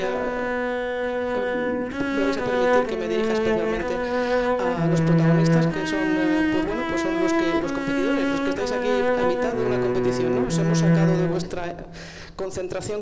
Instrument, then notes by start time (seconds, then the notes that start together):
cello
0.00 B3
1.92 C#4
2.38 B3
2.85 A3
3.81 B3
4.76 E3
5.71 D#4
6.68 E4
7.62 C#4
8.58 B3
9.52 B2
10.47 E3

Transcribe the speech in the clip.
a me vais a permitir que me dirija especialmente a los protagonistas que son eh, pues bueno pues son los que los competidores los que estáis aquí a mitad de una competición no os hemos sacado de vuestra concentración